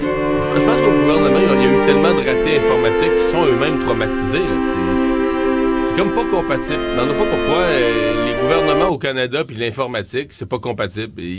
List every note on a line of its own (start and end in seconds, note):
0.00 1.11 D3
0.00 2.22 D4
0.00 1.11 F#4
0.00 1.12 C5
1.11 2.25 G3
1.11 2.22 G4
1.11 2.23 A#4
2.23 2.78 A3
2.23 7.79 C4
2.23 4.44 F4
2.23 3.34 A4
2.78 3.34 A#3
3.35 6.69 C4
3.35 6.67 G4
4.44 6.66 E4
6.66 7.80 A3
6.66 8.33 F4
6.66 7.78 D#5
7.79 8.90 A#3
7.79 8.35 D4
7.79 8.90 D5
8.35 8.90 D#4
8.35 8.90 G4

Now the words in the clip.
on- je pense qu'au gouvernement, il y a- il y a eu tellement de ratés informatiques qui sont eux-mêmes traumatisés. là. C'est c'est comme pas compatible. Je ne pas pourquoi euh, les gouvernements au Canada puis l'informatique, c'est pas compatible.